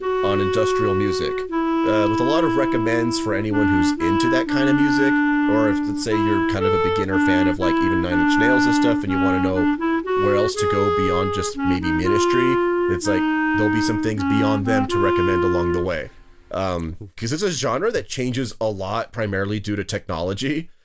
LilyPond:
\new Staff \with { instrumentName = "clarinet" } { \time 4/4 \tempo 4 = 121 fis'2. e'4~ | e'2. d'4 | e'4 d'2.~ | d'16 e'4 a'4 d'4 e'8.~ |
e'16 d'2 cis'4 d'8 e'16~ | e'16 fis'4 gis'2 cis'8 dis'16~ | dis'16 f'2 dis'4.~ dis'16~ | dis'8 cis'4 c'8 f'2 | }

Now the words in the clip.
on industrial music, uh, with a lot of recommends for anyone who's into that kind of music, or if let's say you're kind of a beginner fan of like even Nine Inch Nails and stuff, and you want to know where else to go beyond just maybe Ministry. It's like there'll be some things beyond them to recommend along the way, because um, it's a genre that changes a lot, primarily due to technology